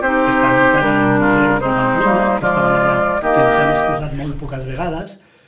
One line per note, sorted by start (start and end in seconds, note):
0.00 0.80 C4
0.00 0.81 D#4
0.00 1.20 G4
0.00 0.82 C5
0.81 1.61 G3
0.81 1.61 D4
0.81 1.60 A#4
1.20 1.60 F4
1.60 2.02 G#3
1.60 2.01 C4
1.60 2.40 D#4
1.60 2.40 C5
2.02 2.40 G3
2.02 2.39 A#3
2.39 3.20 F3
2.39 3.19 G#3
2.39 3.21 F4
2.39 3.21 D5
3.21 4.00 D#3
3.21 4.02 A#3
3.21 4.01 G4
3.21 4.02 D#5